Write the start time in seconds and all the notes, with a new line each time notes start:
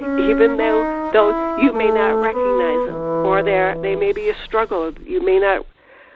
0.00 C#4
0.57 D#4
1.16 E4
1.72 A3
2.31 B3
2.88 E3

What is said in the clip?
even though though you may not recognize them or they may be a struggle. You may not